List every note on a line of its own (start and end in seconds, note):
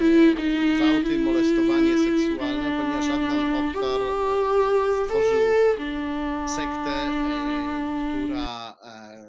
0.00 0.34 E4
0.37 1.03 D#4
1.03 2.38 E4
2.39 3.74 D4
3.74 5.09 G4
5.09 5.76 A4
5.77 8.46 D4